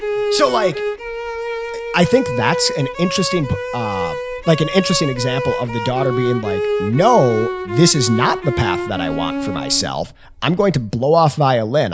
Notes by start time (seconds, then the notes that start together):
0.00 G#4
0.47 F#4
0.73 G#4
0.98 A#4
1.97 B4
2.94 C#5
3.42 B4
4.43 C#5
5.15 B4
5.67 A#4
5.95 F#4
6.43 G#4
6.94 F#4
7.68 F4
7.92 F#4
8.42 F4
8.93 C#4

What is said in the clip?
so like, I think that's an interesting, uh, like an interesting example of the daughter being like, no, this is not the path that I want for myself. I'm going to blow off violin.